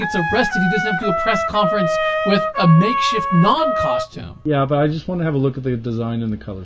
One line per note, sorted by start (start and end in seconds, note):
0.00 0.50 G#5
0.50 1.01 F#5
1.02 1.53 E5
1.53 2.54 D#5
2.54 3.55 C#5
3.58 4.09 D#5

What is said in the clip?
gets arrested, he doesn't have to do a press conference with a makeshift non-costume. yeah, but I just want to have a look at the design and the color